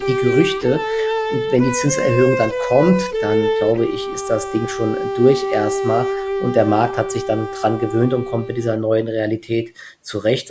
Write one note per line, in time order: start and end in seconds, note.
0.00 0.61 G4
0.64 1.58 A4
1.58 1.88 B4
1.88 2.50 C5
2.50 3.12 B4
3.12 3.75 A4
3.76 8.76 G4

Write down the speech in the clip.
die Gerüchte. Und wenn die Zinserhöhung dann kommt, dann glaube ich, ist das Ding schon durch erstmal und der Markt hat sich dann dran gewöhnt und kommt mit dieser neuen Realität zurecht.